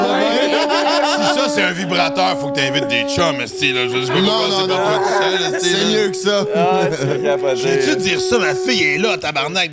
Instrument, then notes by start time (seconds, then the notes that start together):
horn
0.00 D4
1.75 C#4
3.50 F#4
6.35 G#4
6.97 F#4